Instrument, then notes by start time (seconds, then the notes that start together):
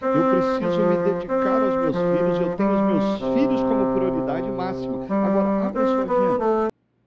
bassoon
0.01 C4
0.60 F3
1.28 C4
1.92 F3
2.57 G3
3.18 C3
5.08 G3
5.74 C4
6.07 B3
6.38 A3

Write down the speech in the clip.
Eu preciso me dedicar aos meus filhos, eu tenho os meus filhos como prioridade máxima. Agora, abre a sua agenda.